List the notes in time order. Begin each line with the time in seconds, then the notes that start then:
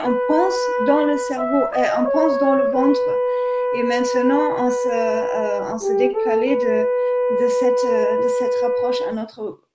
0.02 B4
1.37 E5
1.72 D#5
2.05 C#5
2.73 B4
5.80 G4
6.13 A4
6.46 B4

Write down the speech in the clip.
on pense dans le cerveau, euh, on pense dans le ventre. Et maintenant, on se, euh, de, cette, de cette approche à notre